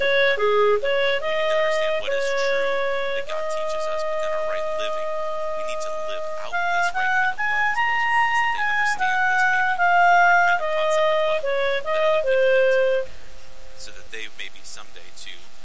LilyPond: \new Staff \with { instrumentName = "clarinet" } { \time 4/4 \tempo 4 = 147 cis''4 gis'4 cis''4 dis''4~ | dis''4 cis''2. | dis''1~ | dis''1 |
f''4 fis''4 gis''4 ais''4~ | ais''4 gis''4 fis''2 | f''2 dis''2 | cis''4 dis''4 c''2 | }